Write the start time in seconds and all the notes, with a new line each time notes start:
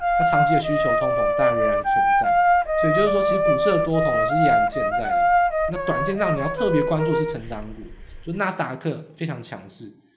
0.00 F5
0.62 D#5
1.00 D5
1.83 G5
2.23 F5
2.65 D#5
3.06 D5
3.91 D#5
4.29 F5
4.71 D#5
4.90 F5
5.02 F#5
5.09 F5
5.50 D#5
5.73 C#5
6.15 D#5
6.35 C#5
6.55 B4
6.97 A#4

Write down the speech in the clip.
那长期的需求通膨当然仍然存在。所以就是说，其实股市的多头呢是依然健在的。那短线上你要特别关注的是成长股，就纳斯达克非常强势，